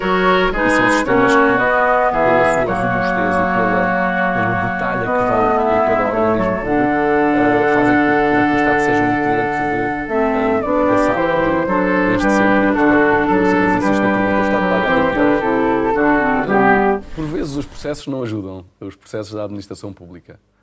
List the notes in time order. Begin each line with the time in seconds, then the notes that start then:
0.00 F#3 F#4 A#4 C#5
0.51 G#3 D#4 G#4 B4
1.04 A#3 C#4 F#4 C#5
1.58 B3 D#5
2.12 E3 G#4 E5
2.66 F#3 A#3 F#4 C#5
5.05 B3 D#5
5.30 A3
5.55 E4 E5
5.85 G#3
6.11 A3 C#5
6.37 F#3 A4
6.61 D3 D4 F#5
10.08 A3 C4 E5
10.61 B3 D4 D5
10.86 G4
11.14 E3 E4 C5
11.66 F#3 D4 A4
12.18 G3 G4 B4
12.74 D3 F#4 A4
13.27 F#3 A4
13.80 G3 G4 B4
14.59 F#3
14.84 E3 C4 C5
15.13 D3 D4 B4
15.40 C3 E4 A4
15.92 D3 D4 F#4
16.18 C4
16.46 G3 B3 G4